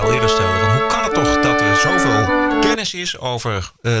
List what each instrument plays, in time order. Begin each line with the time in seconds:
0.00 bassoon A3, clarinet A4, oboe C#5, flute E5
1.09 bassoon D4, oboe D5, flute F#5
1.82 bassoon C#4
2.24 bassoon B3, clarinet D4
2.49 bassoon A3, oboe C#5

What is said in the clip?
al eerder stelde: van hoe kan het toch dat er zoveel kennis is over eh,